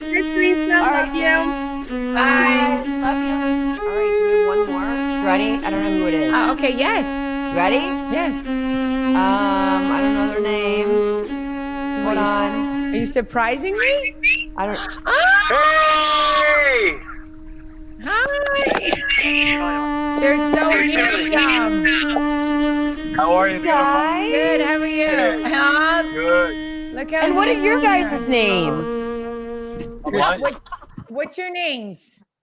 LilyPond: \new Staff \with { instrumentName = "viola" } { \time 4/4 \tempo 4 = 64 dis'4 cis'4 b4 cis'4 | gis'4 cis'4 dis'4 cis'4~ | cis'4 c'4 cis'4 gis4 | cis'2 dis'2~ |
dis'1~ | dis'8 d'2 dis'4 d'8~ | d'8 dis'2.~ dis'8~ | dis'4 d'4 ais2 | }